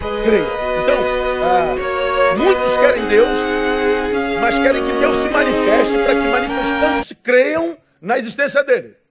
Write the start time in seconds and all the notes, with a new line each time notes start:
0.00 G#3 G#4 B4 D#5
0.32 A#3
0.58 B3 F#4
1.77 A#3 C#5
2.36 B3 B4 D#5
2.92 C4 D#4 G#4 F#5
4.11 C#4 F5
4.70 A#3 F#4 D#5
5.30 C4 D#4 G#4
5.86 C#4 F5
6.46 A#3 A#4 G5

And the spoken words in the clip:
creia. Então, ah, muitos querem Deus, mas querem que Deus se manifeste para que, manifestando-se, creiam na existência dele.